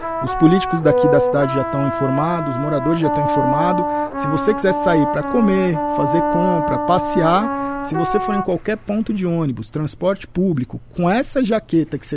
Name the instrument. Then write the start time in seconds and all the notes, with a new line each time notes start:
trombone
0.00 E4
0.27 F#4
0.82 B3
1.40 E4
3.01 D4
4.11 C#4
4.65 D4
5.18 C#4
5.72 D4
7.39 C#4
7.93 F#4